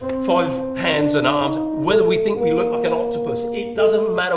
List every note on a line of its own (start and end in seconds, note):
0.01 0.94 C4
0.95 1.40 D4
1.40 1.87 D#4
1.89 2.36 A3
2.36 3.76 A#3
3.76 4.21 A3